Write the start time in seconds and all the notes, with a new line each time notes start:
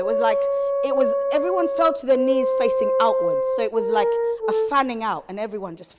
0.00 C#5
2.07 C5
3.73 A#4
4.39 A4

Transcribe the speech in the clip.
It was like, it was, everyone fell to their knees facing outwards. So it was like a fanning out, and everyone just